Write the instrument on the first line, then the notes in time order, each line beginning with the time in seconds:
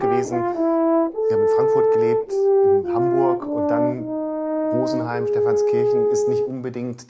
horn
0.00 G4
0.31 F4
0.54 E4
1.13 A4
2.27 G4
2.83 F4
3.40 D4
3.95 D#4
5.10 G#4